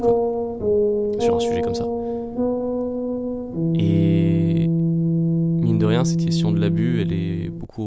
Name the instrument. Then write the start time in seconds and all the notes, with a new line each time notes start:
tuba
0.00 A#3
0.60 G#3
1.18 A#3
2.36 B3
3.53 E3